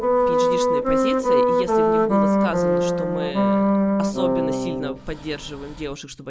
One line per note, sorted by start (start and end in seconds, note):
0.00 0.82 B3
0.83 1.22 C4
1.22 1.63 B3
1.67 2.08 A3
2.08 2.49 G3
2.51 3.33 F3
3.33 4.12 G3
4.12 4.94 C3